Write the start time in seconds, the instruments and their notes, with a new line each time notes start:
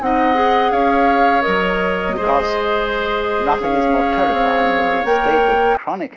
0.00 bassoon C4, clarinet D#4, oboe D#5, flute F#5
0.34 clarinet G#4
0.71 bassoon C#4, oboe C#5, flute F5
1.41 bassoon F#3, clarinet A#4, flute D#5
2.16 bassoon G#3, clarinet G#4, oboe C5
3.59 bassoon C#4, oboe C#5, flute F5
4.32 bassoon C4
5.04 bassoon A#3, clarinet A#4, flute G5